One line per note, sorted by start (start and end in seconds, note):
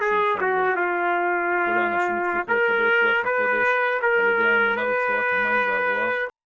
0.00 0.38 G#4
0.40 0.76 F#4
0.76 2.46 F4
2.48 3.23 A#4
3.24 4.00 B4
4.01 4.76 A#4
4.76 6.28 B4